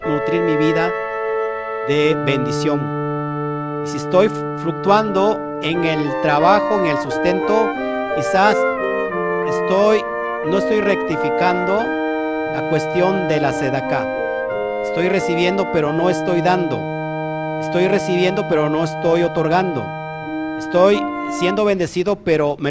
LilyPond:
<<
  \new Staff \with { instrumentName = "trumpet" } { \time 4/4 \tempo 4 = 89 e''2. fis''4~ | fis''1~ | fis''8 g''8 a''8 ais''4 g''4.~ | g''8 f''8 dis''8 d''8 dis''8 d''4 dis''8~ |
dis''8 f''4 g''2~ g''8~ | g''4. f''2 g''8~ | g''1~ | g''2. f''4 | }
  \new Staff \with { instrumentName = "horn" } { \time 4/4 cis''2. d''4~ | d''1~ | d''8 ais'8 c''8 d''4 ais'4 dis''8 | d''8 c''8 ais'8 a'4 ais'4. |
a'8 ais'2.~ ais'8~ | ais'8 c''2 ais'4.~ | ais'1~ | ais'1 | }
  \new Staff \with { instrumentName = "trombone" } { \time 4/4 a'1~ | a'1~ | a'8 g'4 f'4 dis'8 f'8 g'8~ | g'8 c'4 f'2 dis'8~ |
dis'8 d'4 dis'2~ dis'8~ | dis'2~ dis'8 d'4 dis'8~ | dis'1~ | dis'2. f'4 | }
  \new Staff \with { instrumentName = "tuba" } { \time 4/4 a2. d4~ | d2.~ d8 d'8~ | d'8 dis'4 d'4 dis'8 d'8 c'8 | ais8 a8 g8 f4 ais4 c'8~ |
c'8 ais4 dis'4 dis4 dis'8 | d'8 c'8 ais8 gis4 ais4 dis8~ | dis1~ | dis2 dis'4 d'4 | }
>>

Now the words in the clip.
nutrir mi vida de bendición. Y si estoy fluctuando en el trabajo, en el sustento, quizás estoy, no estoy rectificando la cuestión de la sedacá. Estoy recibiendo, pero no estoy dando. Estoy recibiendo, pero no estoy otorgando. Estoy siendo bendecido, pero me